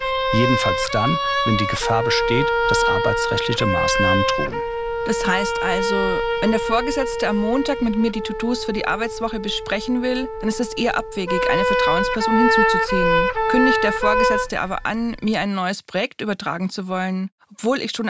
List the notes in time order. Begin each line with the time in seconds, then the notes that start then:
0.00 C5
0.88 C#5
1.80 A#4
3.58 C5
4.51 A#4
8.12 A4
11.27 B4
12.19 A4
12.88 B4
13.35 A4
14.01 B4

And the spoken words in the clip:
Jedenfalls dann, wenn die Gefahr besteht, dass arbeitsrechtliche Maßnahmen drohen. Das heißt also, wenn der Vorgesetzte am Montag mit mir die To-Dos für die Arbeitswoche besprechen will, dann ist es eher abwegig, eine Vertrauensperson hinzuzuziehen. Kündigt der Vorgesetzte aber an, mir ein neues Projekt übertragen zu wollen, obwohl ich schon